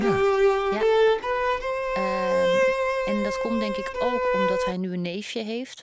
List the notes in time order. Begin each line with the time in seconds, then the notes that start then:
0.01 G4
0.79 A4
1.22 B4
1.60 C5
3.94 B4